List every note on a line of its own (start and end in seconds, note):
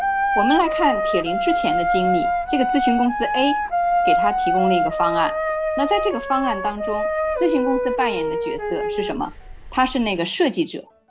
0.00 0.61 G5
0.62 1.23 D#5
1.24 2.45 F5
2.45 3.07 F#5
3.07 3.68 G#5
3.70 4.28 F5
4.28 4.58 F#5
4.58 4.89 F5
4.89 6.10 D#5
6.10 6.72 C#5
6.77 7.36 D#5
7.36 7.97 B4
7.97 8.57 A#4
8.57 9.18 G#4